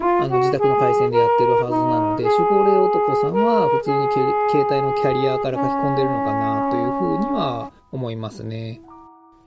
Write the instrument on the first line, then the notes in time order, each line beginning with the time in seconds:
saxophone
0.00 F4
0.28 F#4
0.58 G#4
1.10 A#4
1.66 D#4
2.21 G#4
3.31 A#4
3.82 G#4
5.49 C#4